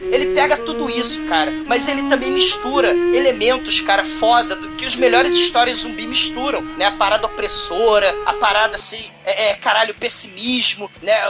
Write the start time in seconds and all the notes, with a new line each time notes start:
0.00 F#3
0.57 A#3
1.09 D#4
1.65 C#4
2.20 F#4
2.49 G#4
2.73 F4
3.28 D#4
4.97 F4
5.49 D#4
7.15 G#4